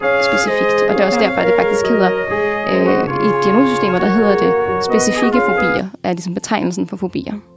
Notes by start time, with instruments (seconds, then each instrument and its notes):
0.00 tuba C#4, trombone G#4, horn C#5, trumpet F5
0.45 tuba G#3, horn C5, trumpet D#5
0.89 tuba C#4, horn C#5, trumpet F5
1.16 tuba C4
1.36 tuba A#3, trombone A#4
1.59 tuba G#3
1.81 tuba F#3, trumpet D#5
2.29 tuba G#3, trombone G#4
2.72 horn C5
2.85 trombone F#4
3.05 tuba C#3, trombone F4, horn G#4, trumpet C#5
3.96 tuba F#3, trombone F#4, horn A#4
4.22 tuba G#3
4.42 tuba A#3
4.67 tuba F#3
4.87 tuba B3, trumpet D#5
5.12 horn G#4, trombone G#4
5.22 trombone F#4
5.32 tuba C#4, trombone F4, trumpet F5
5.57 tuba B3, trombone G#4